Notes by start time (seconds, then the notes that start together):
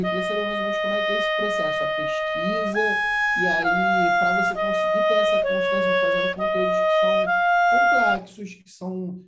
0.02 D#5
2.74 G#5
3.63 F5
4.55 D#5
5.43 C#5
6.38 D#5
7.26 F5